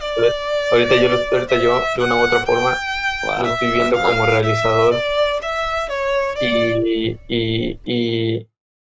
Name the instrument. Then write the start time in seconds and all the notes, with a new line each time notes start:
violin
0.00 D5
1.49 E5
2.00 F#5
2.45 G5
3.44 E5
3.93 F5
4.43 E5
4.91 D5
5.42 E5
5.88 C#5
6.35 D5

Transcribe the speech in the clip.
Entonces, ahorita yo, ahorita yo, de una u otra forma, lo estoy viendo como realizador y, y, y,